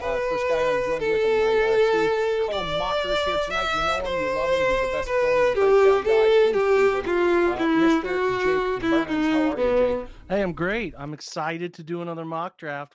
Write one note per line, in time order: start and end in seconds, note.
0.00 0.99 B4
0.99 2.50 A4
2.51 3.50 D5
3.50 4.00 E5
4.05 5.05 C5
5.06 5.55 B4
5.55 6.05 G4
6.05 6.53 A4
6.53 7.04 G4
7.05 7.56 F4
7.58 8.04 E4
8.04 8.80 F#4
8.81 9.07 E4
9.07 9.56 D#4
9.56 10.06 B3